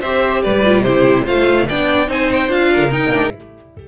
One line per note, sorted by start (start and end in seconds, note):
0.00 0.44 C4
0.00 0.63 G4
0.00 0.41 C5
0.00 0.42 E5
0.43 0.86 G3
0.43 0.82 B4
0.43 0.82 D5
0.63 0.84 F4
0.82 1.27 C3
0.82 1.25 E4
0.82 1.24 G4
0.82 1.24 C5
1.24 1.69 A3
1.24 1.67 F4
1.24 1.65 C5
1.24 1.68 F5
1.68 2.08 B3
1.68 2.07 D4
1.68 2.09 D5
1.68 2.09 G5
2.07 2.48 C4
2.07 2.48 D#4
2.07 2.71 C5
2.07 2.31 G#5
2.32 2.51 G5
2.48 2.89 D4
2.48 2.90 F4
2.48 2.92 F5
2.72 3.30 A#4
2.90 3.30 D#4
2.90 3.12 D#4
2.90 3.30 G5
3.12 3.30 D4